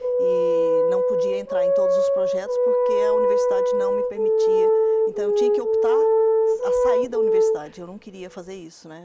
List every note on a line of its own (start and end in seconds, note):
0.00 1.47 B4
1.47 2.45 C#5
2.45 4.15 B4
4.15 5.13 A4
5.13 5.62 G#4
5.62 6.59 A4
6.59 7.08 B4
7.12 7.61 A4